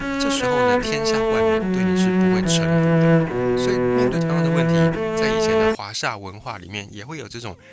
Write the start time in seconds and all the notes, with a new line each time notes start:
0.00 C#4
0.39 B3
0.82 A3
1.61 F#3
2.44 E3
3.30 B2
4.11 E3
4.95 A3